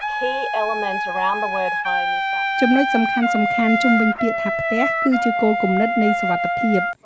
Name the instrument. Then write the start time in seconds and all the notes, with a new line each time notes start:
trumpet
0.00 G#5
1.85 G5
3.21 F5
4.17 E5
5.11 F5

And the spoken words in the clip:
key element around the word home is that ចំណុចសំខាន់សំខាន់ជុំវិញពាក្យថាផ្ទះគឺជាគោលគំនិតនៃសុវត្ថិភាព